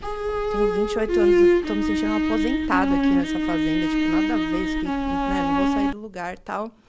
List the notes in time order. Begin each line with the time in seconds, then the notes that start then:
0.02 G#4
1.08 F4
1.63 D#4
2.70 C#4
3.23 D#4
4.85 C#4